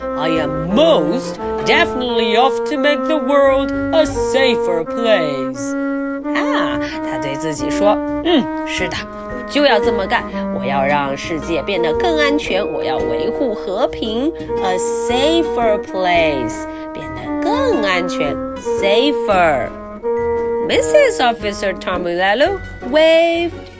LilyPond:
\new Staff \with { instrumentName = "bassoon" } { \time 4/4 \tempo 4 = 87 c'4 f4 a4 ais4 | c'4 cis'4 ais4 c'4 | cis'4 d'4 dis'4 d'4 | dis'4 gis4 ais8 gis8 g4 |
gis4 ais4 dis2~ | dis4 ais2 dis'4~ | dis'4 d'4 c'4 ais4 | gis4 ais4 dis4 gis4 | }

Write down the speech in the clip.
I am most definitely off to make the world a safer place. 啊，他对自己说：“嗯，是的，我就要这么干。我要让世界变得更安全，我要维护和平。A safer place，变得更安全，safer。” Mrs. Officer Tomulalu waved